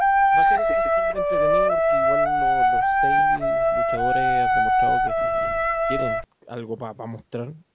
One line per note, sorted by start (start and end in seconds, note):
0.00 0.57 G5
0.57 1.13 E5
1.14 1.69 D5
1.69 2.25 E5
2.25 2.81 F#5
2.81 3.37 G5
3.40 3.96 E5
3.96 5.08 F#5
5.08 6.21 E5